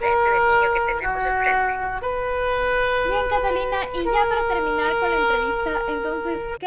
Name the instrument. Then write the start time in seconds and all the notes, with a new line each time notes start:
oboe
0.00 A#4
1.02 F#4
2.01 B4
4.04 A#4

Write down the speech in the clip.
del niño que tenemos enfrente. Bien, Catalina, y ya para terminar con la entrevista, entonces, ¿qué